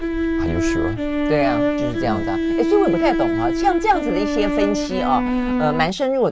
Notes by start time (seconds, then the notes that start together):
0.00 E4
0.97 D4
1.93 E4
3.93 D4
4.89 B3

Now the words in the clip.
Are you sure？对啊，就是这样子啊。哎、嗯，所以我也不太懂啊，像这样子的一些分析啊，呃，蛮深入的。